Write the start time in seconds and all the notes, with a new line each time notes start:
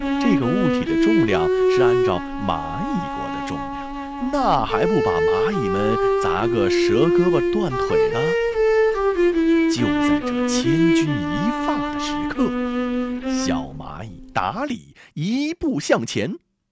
0.00 C#4
0.42 B3
0.86 E4
1.27 F#4
2.13 C#4
4.69 A4
5.52 G4
6.41 F4
7.70 G4
7.89 A4
8.10 A#4
8.53 A4
8.94 G4
9.15 F4
9.33 E4
9.79 D4
10.21 B3
10.63 E4
11.06 D4
12.34 B3
13.22 C4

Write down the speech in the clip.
这个物体的重量是按照蚂蚁国的重量，那还不把蚂蚁们砸个折胳膊断腿的？就在这千钧一发的时刻，小蚂蚁达里一步向前，